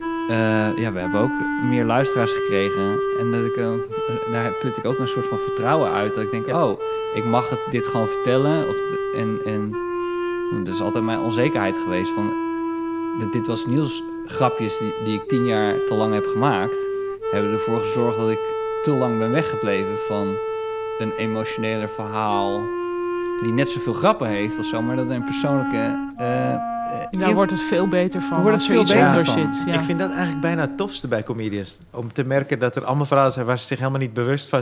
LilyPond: \new Staff \with { instrumentName = "clarinet" } { \time 4/4 \tempo 4 = 62 e'4 d'4 g'2 | a'4 g'2 a'4 | g'2 f'4 e'4~ | e'2~ e'8. a'4 g'16~ |
g'4.~ g'16 a'2~ a'16~ | a'2. f'4~ | f'4 dis'4 cis'4 ais4 | dis'4 cis'2. | }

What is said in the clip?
Uh, ja, we hebben ook meer luisteraars gekregen. En dat ik, uh, daar put ik ook een soort van vertrouwen uit. Dat ik denk, oh, ik mag het dit gewoon vertellen. Of en, en dat is altijd mijn onzekerheid geweest. Van, de, dit was nieuwsgrapjes die, die ik tien jaar te lang heb gemaakt. Hebben ervoor gezorgd dat ik te lang ben weggebleven van een emotioneler verhaal. Die net zoveel grappen heeft of zo, maar dat een persoonlijke uh, Daar wordt het veel beter van. Wordt het veel beter van. Zit, ja. Ik vind dat eigenlijk bijna het tofste bij comedians. Om te merken dat er allemaal verhalen zijn waar ze zich helemaal niet bewust van